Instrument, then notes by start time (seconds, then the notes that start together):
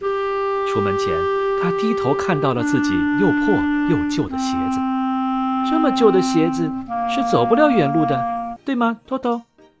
clarinet
0.01 G4
2.56 D4
4.29 C4
6.86 A#3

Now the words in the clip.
出门前，他低头看到了自己又破又旧的鞋子。这么旧的鞋子是走不了远路的，对吗，托托？